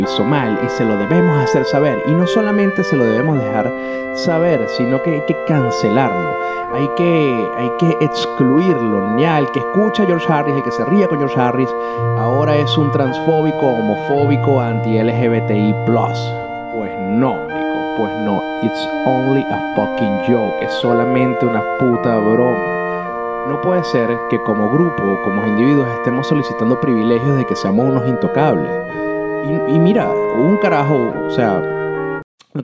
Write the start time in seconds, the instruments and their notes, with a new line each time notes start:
0.00 tuba C4, trombone E4, horn G4, trumpet C5
0.54 tuba B3
1.09 tuba A3, horn A4
1.65 horn C5
2.20 tuba G3, trombone G4, trumpet D5
2.76 horn B4
3.33 tuba C4, horn C5, trumpet E5
4.46 tuba A#3
5.53 tuba A3, trombone F4, trumpet F5
6.68 tuba A#3, horn A#4, trumpet D5
11.96 tuba A#2
13.04 tuba D#3, trombone D#4, trumpet G5
14.16 tuba A#2, trombone D4, trumpet F5
16.41 tuba A#3
17.48 trombone D#4, tuba D#4, trumpet G5
18.89 tuba D4
19.73 tuba C4, horn C5
20.27 tuba A#3
20.82 tuba A3, trombone F4, trumpet F5
21.92 tuba F3, horn A4, trumpet D#5
23.03 tuba A#3, horn A#4, trumpet D5
27.21 tuba G#3
27.77 tuba G3, trombone A#3, trumpet D#5
28.32 tuba F3
28.87 tuba D#3, trombone D#4, horn G#4
29.45 horn G4
29.98 tuba G#3, horn G#4, trumpet C5
31.09 tuba D#3, horn G4, trumpet A#4
31.94 trombone C#4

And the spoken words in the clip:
hizo mal y se lo debemos hacer saber. Y no solamente se lo debemos dejar saber, sino que hay que cancelarlo, hay que, hay que excluirlo. Ya el que escucha a George Harris, el que se ría con George Harris, ahora es un transfóbico, homofóbico, anti-LGBTI. Pues no, marico, pues no. It's only a fucking joke. Es solamente una puta broma. No puede ser que como grupo o como individuos estemos solicitando privilegios de que seamos unos intocables. Y, mira, un carajo, o sea, lo